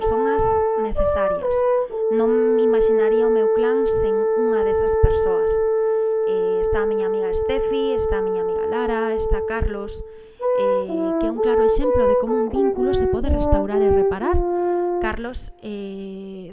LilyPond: \new Staff \with { instrumentName = "horn" } { \time 4/4 \tempo 4 = 127 a'2 d''4 b'4 | a'1~ | a'1~ | a'1~ |
a'1~ | a'2 b'4 e'4 | a'4 b'4 a'8 g'8 fis'4 | d'4 g'4 f'2 | }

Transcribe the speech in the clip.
son as necesarias. Non imaginaría o meu clan sen unha desas persoas. Eh, está a miña amiga Estefi, está a miña amiga Lara, está Carlos, eh, que é un claro exemplo de como un vínculo se pode restaurar e reparar. Carlos eh,